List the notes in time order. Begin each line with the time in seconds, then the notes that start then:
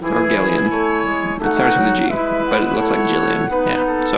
0.00 E3 E4 G#4 G#5
0.70 A3 C#5
1.04 G#3
1.37 A3 D#4 F#4 F#5
1.74 F#3
2.07 G#3 E4 B4 E5
2.45 F#5
2.78 A3 C#5
3.48 B3 D#4 B4
3.86 A4